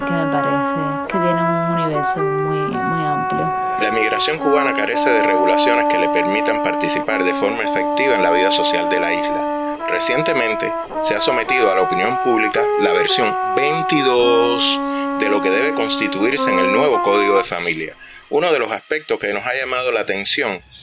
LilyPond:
\new Staff \with { instrumentName = "trombone" } { \time 4/4 \tempo 4 = 110 cis'2 e'4. fis'8 | g'4 fis'2. | cis'4 d'2.~ | d'4 cis'4 d'2~ |
d'2 e'2 | dis'8 e'8 fis'2 gis'4 | fis'2 cis'2~ | cis'2 c'4 f'4 | }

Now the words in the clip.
que me parece que tiene un universo muy, muy amplio. La emigración cubana carece de regulaciones que le permitan participar de forma efectiva en la vida social de la isla. Recientemente se ha sometido a la opinión pública la versión 22 de lo que debe constituirse en el nuevo Código de Familia. Uno de los aspectos que nos ha llamado la atención